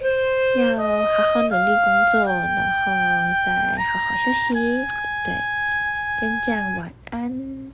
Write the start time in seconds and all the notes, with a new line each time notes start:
0.00 C5
0.77 D#5
1.49 F5
2.25 G5
3.77 A#5
4.53 G#5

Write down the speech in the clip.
要好好努力工作，然后再好好休息。对，先这样，晚安。